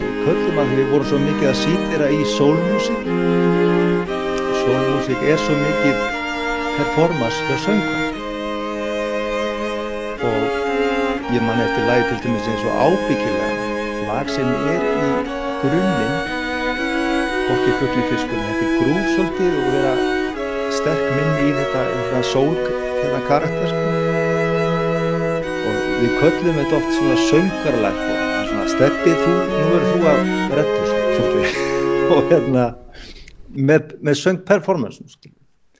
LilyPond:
<<
  \new Staff \with { instrumentName = "violin" } { \time 4/4 \tempo 4 = 59 gis'4 dis''4 c''4 gis'4 | dis''4 f''2 g''8 f''8 | dis''2 f''4 g''4 | gis''2 e''4 fis''4~ |
fis''2 gis''4 fis''4 | e''2 dis''4 e''4~ | e''4 fis''4 gis''4. fis''8 | e''4 dis''8 e''16 fis''16 dis''4 cis''4 | }
  \new Staff \with { instrumentName = "violin" } { \time 4/4 dis'2. f'4 | g'4 c''4 ais'2 | c''2 gis'4 ais'4 | c''2 gis'4 cis''4 |
b'1 | cis''2 b'2~ | b'2~ b'8 cis''8 dis''4~ | dis''8 cis''4 c''16 ais'16 c''4 gis'4 | }
  \new Staff \with { instrumentName = "viola" } { \time 4/4 c'4 ais4 gis8 ais8 c'8 d'8 | dis'2 d'4 dis'4~ | dis'2 cis'2 | dis'2 cis'2 |
dis'8 e'8 fis'8 dis'8 e'4 fis'4 | gis'4 fis'2 gis'4~ | gis'4 fis'4 e'4 dis'4 | e'8 gis'8 a'8 dis'8 gis'8 fis'8 f'4 | }
  \new Staff \with { instrumentName = "cello" } { \time 4/4 gis4 g4 gis4 f4 | c'4 gis4 ais4 dis4 | gis2 cis'8 c'8 ais4 | gis2 cis'8 b8 ais4 |
b8 cis'8 dis'8 b8 e'4 dis'4 | cis'4 ais4 b4 e4~ | e4 dis'4 e'4 c'4 | cis'4 fis4 gis4 cis4 | }
>>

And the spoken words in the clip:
köllum að við vorum svo mikið að sýtira í sólmúsík og sólmúsík er svo mikið performance hjá söngvar og ég man eftir lagi til dæmis eins og ábyggilega lag sem er í grunninn Korki Fugli Fiskunni, þetta er grúfsóldið og vera sterk minni í þetta, þetta sól hérna karakter sko og við köllum þetta oft svona söngvarlega sko. það er svona steppið þú, nú verður þú að retta þessu svolítið og hérna með, með söngperformance sko.